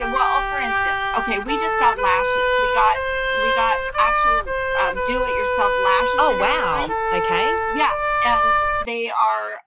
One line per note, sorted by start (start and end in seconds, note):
0.00 1.45 G4
1.47 1.96 A4
1.97 2.93 B4
2.93 3.92 C5
3.93 4.42 D5
4.46 4.94 C5
4.94 6.88 B4
6.88 7.86 A4
7.89 8.85 D5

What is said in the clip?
And well, oh, for instance, okay, we just got lashes. We got we got actual um, do-it-yourself lashes. Oh wow! Okay. Yes, and they are.